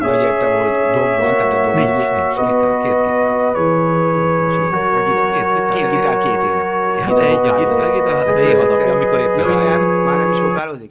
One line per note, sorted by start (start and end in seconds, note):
0.00 1.18 C#4
0.00 1.20 G#4
0.00 2.36 C#5
0.00 2.36 E5
1.19 2.37 A#3
1.19 3.54 F#4
2.36 3.56 B3
2.36 4.72 B4
2.36 3.54 D#5
3.54 4.69 E3
3.54 4.71 G#4
3.54 7.07 C#5
4.69 7.05 F#3
4.69 8.24 F#4
4.69 7.07 A#4
7.07 7.66 B3
7.07 10.59 B4
7.07 9.44 D#5
7.66 8.25 A#3
8.26 8.82 G#3
8.26 10.59 G#4
8.82 9.41 F#3
9.44 10.59 F3
9.44 10.59 C#5